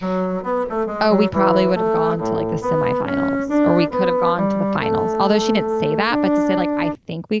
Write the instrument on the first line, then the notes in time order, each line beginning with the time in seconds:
bassoon
0.01 F#3
0.43 B3
0.69 A3
0.86 G#3
1.09 F#3
1.31 E3
1.74 A3
2.17 A2
2.61 B3
3.04 C#4
3.48 D4
3.90 B3
4.36 G3
4.79 A3
6.09 D4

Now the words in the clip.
oh we probably would have gone to like the semifinals or we could have gone to the finals although she didn't say that but to say like i think we